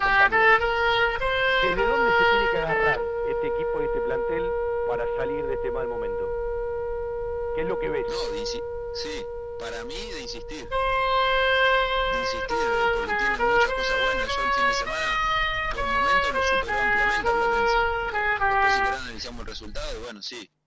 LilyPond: \new Staff \with { instrumentName = "oboe" } { \time 4/4 \tempo 4 = 101 g'8 a'8 ais'4 c''4 ais'4~ | ais'8 a'8 ais'2.~ | ais'1~ | ais'1~ |
ais'2 c''2~ | c''4 ais'4 gis'8 ais'8 c''4 | cis''4 dis''4. cis''4 c''8 | gis'4 ais'4. gis'8 g'4 | }